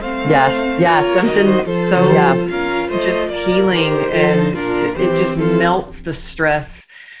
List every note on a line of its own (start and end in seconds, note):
0.00 0.83 A3
0.00 0.84 C4
0.00 0.82 C5
0.00 0.84 F5
0.84 1.22 A#3
0.84 1.23 F4
0.84 1.44 A#4
0.84 1.24 C#5
1.22 1.63 D#3
1.22 1.64 F#4
1.22 1.65 D#5
1.44 1.65 C5
1.64 2.48 F3
1.64 3.69 F4
1.64 2.47 A4
1.64 2.47 C5
2.48 2.88 C#4
2.48 2.88 A#4
2.48 2.89 F5
2.88 3.29 A3
2.88 3.29 C5
2.88 3.29 D#5
3.29 3.70 A#3
3.29 4.11 A#4
3.29 3.70 D5
3.71 4.12 D#3
3.71 4.11 G4
3.71 4.54 C5
4.11 4.54 F3
4.11 4.32 F4
4.11 4.52 A4
4.35 4.54 D#4
4.53 4.95 A#2
4.53 4.95 D4
4.53 4.94 F4
4.53 4.95 A#4
4.95 5.36 E3
4.95 5.78 C4
4.95 5.37 G4
4.95 5.36 C5
5.37 5.79 F3
5.37 5.80 F4
5.37 5.79 A4